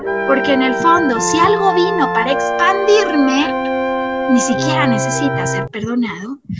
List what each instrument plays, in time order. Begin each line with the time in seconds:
0.00 tuba G3, trombone E4, horn A#4, trumpet G5
1.14 tuba F3, trombone F4, horn A4, trumpet A5
2.27 tuba A#3, horn D5, trumpet G5
3.43 tuba C4, horn C5
4.52 tuba C3, trombone E4
5.12 horn A#4